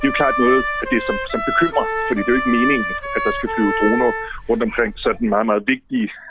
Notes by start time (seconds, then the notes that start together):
0.00 D5
0.84 C5
1.28 E5
1.72 A4
2.15 D5
3.01 C#5
3.46 A4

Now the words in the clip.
Det er jo klart noget af det, som, som bekymrer, fordi det er jo ikke meningen, at der skal flyve droner rundt omkring sådan meget, meget vigtige